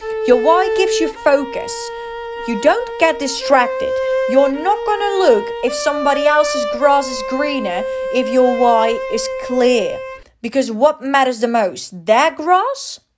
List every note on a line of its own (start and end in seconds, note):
0.00 1.13 A4
1.14 3.40 A#4
3.40 4.53 C5
4.53 5.66 A#4
5.66 6.79 D5
6.79 10.19 C5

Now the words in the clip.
Your why gives you focus. You don't get distracted. You're not going to look if somebody else's grass is greener if your why is clear. Because what matters the most, their grass